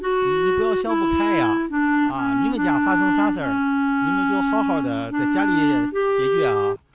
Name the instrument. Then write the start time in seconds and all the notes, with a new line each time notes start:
clarinet
0.00 F#4
0.85 E4
1.69 D4
2.13 C#4
2.54 D4
3.38 C#4
5.10 D4
5.92 G4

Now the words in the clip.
你你不要想不开呀！啊，你们家发生啥事儿，你们就好好的在家里解决啊！